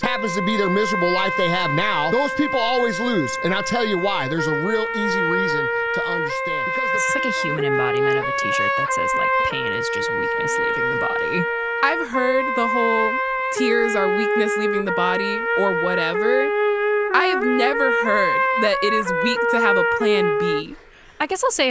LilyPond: \new Staff \with { instrumentName = "trumpet" } { \time 4/4 \tempo 4 = 93 c''1~ | c''2~ c''8. ais'4~ ais'16~ | ais'4.~ ais'16 c''2 gis'16~ | gis'8. cis''4 c''4 ais'4~ ais'16~ |
ais'2~ ais'8. c''4~ c''16~ | c''4 gis'2 ais'4~ | ais'4 gis'4. fis'8 gis'8 ais'8 | c''4 cis''8 b'8 ais'4 gis'4 | }